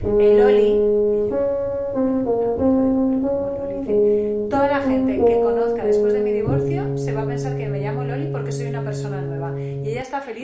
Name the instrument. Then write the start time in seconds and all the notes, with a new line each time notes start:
tuba
0.03 G#3
1.30 C#4
1.94 C4
2.26 A#3
2.58 C4
3.22 C#4
3.86 G#3
4.53 C#4
4.83 C4
5.18 A#3
5.81 G#3
6.46 C#3